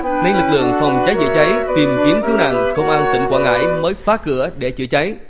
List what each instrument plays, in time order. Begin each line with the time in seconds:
0.00 bassoon B3, clarinet D4, oboe B4, flute G5
0.30 bassoon C#4, clarinet E4
0.56 bassoon D4, clarinet F#4, oboe A4, flute F#5
0.83 oboe B4
1.11 bassoon A#3, oboe C#5, flute E5
1.66 bassoon B3, oboe B4, flute D5
1.95 bassoon D4
2.21 bassoon C#4, clarinet G4, oboe A#4, flute E5
2.49 bassoon B3, oboe B4
2.73 bassoon A#3, clarinet F#4, oboe C#5, flute F#5
3.30 bassoon B3, oboe B4, flute D5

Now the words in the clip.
nên lực lượng phòng cháy chữa cháy tìm kiếm cứu nạn công an tỉnh Quảng Ngãi mới phá cửa để chữa cháy.